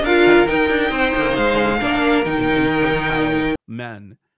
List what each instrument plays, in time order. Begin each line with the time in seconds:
0.00 cello D4, violin A#4 F5
0.06 viola F4
0.46 viola D#4, cello D#4, violin G5
0.69 cello D4
0.90 cello C4, violin C5
1.15 cello A#3
1.36 cello G#3, violin F5
1.80 cello A#3, viola D4, violin A#4
2.25 cello D#3, viola D#4, violin G5